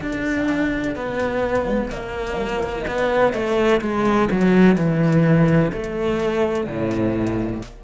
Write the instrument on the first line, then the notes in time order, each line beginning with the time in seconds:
cello
0.01 D4
0.95 B3
1.90 A#3
2.87 B3
3.33 A3
3.81 G#3
4.31 F#3
4.76 E3
5.72 A3
6.68 A2